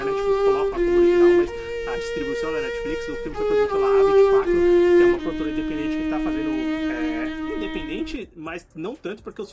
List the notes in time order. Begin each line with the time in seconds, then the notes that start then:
0.00 G4
0.75 F4
1.47 A#4
3.34 G#4
3.69 G4
4.44 F4
5.18 D#4